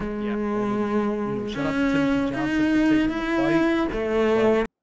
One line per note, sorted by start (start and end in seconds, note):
0.00 1.54 G#3
1.54 2.32 C#4
2.33 3.09 D#4
3.09 3.87 E4
3.92 4.66 A3